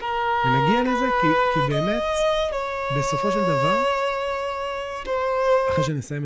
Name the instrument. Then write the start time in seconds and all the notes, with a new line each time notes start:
violin
0.00 A#4
0.85 B4
1.70 D#5
2.51 C#5
5.06 C5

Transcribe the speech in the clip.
ונגיע לזה, כי, כי באמת, בסופו של דבר, אחרי שנסיים